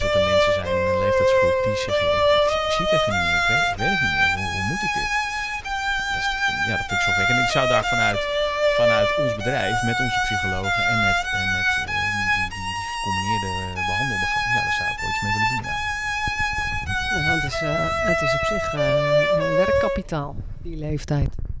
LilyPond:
\new Staff \with { instrumentName = "violin" } { \time 4/4 \tempo 4 = 96 d''4 c''2 d''4 | dis''4 f''4 g''4 gis''4~ | gis''4 g''2 f''4 | dis''8 f''8 d''2 fis''4~ |
fis''4 f''4 fis''4 gis''4 | ais''2 gis''2 | a''4 gis''2 fis''4 | e''2 d''4 cis''4 | }